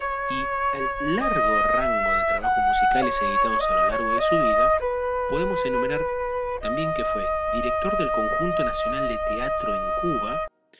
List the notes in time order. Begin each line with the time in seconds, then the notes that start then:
0.00 C#5
1.20 D#5
1.80 E5
2.41 F#5
3.01 C#5
3.60 D#5
3.91 C#5
4.18 D#5
4.80 B4
6.60 D#5